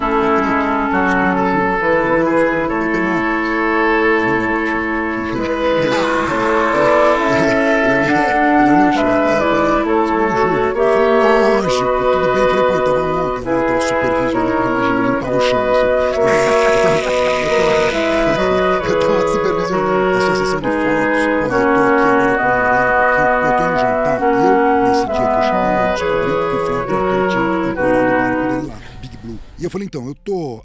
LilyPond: <<
  \new Staff \with { instrumentName = "flute" } { \time 4/4 \tempo 4 = 67 a'2 b'4 cis''4~ | cis''2 b'4 cis''8 d''8 | e''4 fis''4 e''8 d''8 cis''4 | e''4 dis''2 b'4 |
cis''4 dis''4 e''4 dis''4 | e''8 dis''8 cis''2 b'4 | cis''4 dis''4. e''8 fis''4 | e''8 dis''8 cis''2 b'4 | }
  \new Staff \with { instrumentName = "oboe" } { \time 4/4 e'4 fis'8 a'4 gis'8 a'4~ | a'2 b'4 a'4~ | a'2 b'4 a'4 | cis''4 b'2 gis'4 |
ais'4 b'4 cis''4 b'4~ | b'2 ais'4 gis'4 | fis'1 | b'2 ais'4 fis'4 | }
  \new Staff \with { instrumentName = "clarinet" } { \time 4/4 cis'2 e'2~ | e'1~ | e'4 d'4. e'4 fis'8 | g'4 fis'2 e'4~ |
e'4 fis'2. | e'8 fis'8 gis'4 fis'4 dis'4 | cis'4 b2 cis'4 | b4 gis'4 fis'8 e'8 dis'4 | }
  \new Staff \with { instrumentName = "bassoon" } { \time 4/4 a8 gis8 fis4 e4 a4~ | a2 gis4 a8 b8 | cis'4 d'4 gis4 a4 | ais4 b2 e'4 |
dis'8 cis'8 b4 ais4 b8 ais8 | gis8 fis8 e4 fis4 gis4 | ais4 b2 ais4 | gis8 fis8 e4 fis4 b,4 | }
>>